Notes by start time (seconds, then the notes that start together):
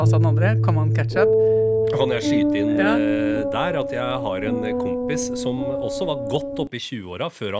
0.00 A2
1.14 A3
2.22 D4
3.34 C#4
4.45 B3
5.57 C#4